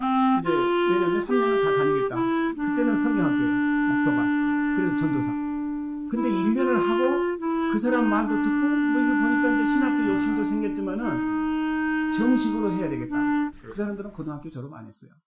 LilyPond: \new Staff \with { instrumentName = "clarinet" } { \time 4/4 \tempo 4 = 142 c'4 f'2 g'4~ | g'4 e'4 d'2~ | d'1~ | d'2~ d'8 e'4 f'8~ |
f'4. e'4 dis'4 d'8~ | d'1~ | d'2 dis'2~ | dis'2. d'4 | }